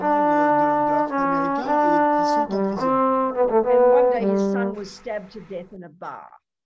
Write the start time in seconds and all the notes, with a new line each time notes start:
0.00 D4
1.09 C#4
1.66 D4
2.48 G3
2.79 C4
3.34 B3
3.49 A3
3.62 B3
4.18 G3